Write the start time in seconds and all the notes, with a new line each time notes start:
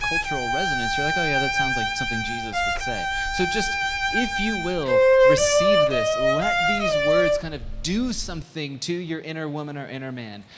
0.00 G#5
0.23 G5
2.52 F5
2.79 G5
4.87 C5
5.38 D5
5.90 D#5
6.41 F5
6.79 D#5
6.91 D5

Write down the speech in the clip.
cultural resonance. You're like, oh yeah, that sounds like something Jesus would say. So just if you will, receive this. Let these words kind of do something to your inner woman or inner man.